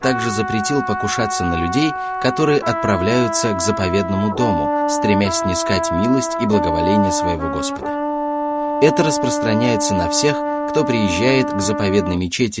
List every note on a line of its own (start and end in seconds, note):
0.02 2.61 F#4
2.61 4.35 E4
4.38 5.24 D4
5.24 6.50 E4
6.50 7.37 D4
7.37 7.81 C#4
7.83 12.17 D4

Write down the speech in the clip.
также запретил покушаться на людей, которые отправляются к заповедному дому, стремясь снискать милость и благоволение своего Господа. Это распространяется на всех, кто приезжает к заповедной мечети